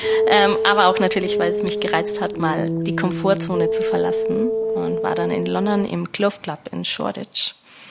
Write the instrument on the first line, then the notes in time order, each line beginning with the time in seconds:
tuba
0.01 A3
1.17 G#3
2.33 E3
3.51 A3